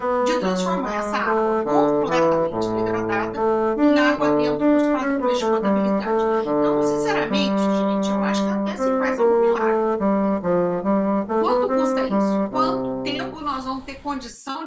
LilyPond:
\new Staff \with { instrumentName = "bassoon" } { \time 4/4 \tempo 4 = 144 b4 fis4 gis4 a4 | d4 e4 a,2 | a4 d'4 d4 d'4 | cis'8 b8 a8 g4 a4 d8~ |
d4. g2~ g8~ | g4 c'4 ais4 a4 | g4 f4 g4 a8 b8 | c'4 g4 c2 | }